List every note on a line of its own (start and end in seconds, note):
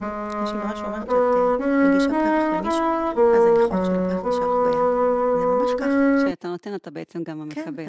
0.00 1.06 G#3
1.07 1.58 B3
1.58 2.10 C#4
2.10 2.62 D#4
2.63 3.15 E4
3.15 3.67 A#3
3.71 4.22 F#3
4.22 5.78 B3
5.78 6.31 C#4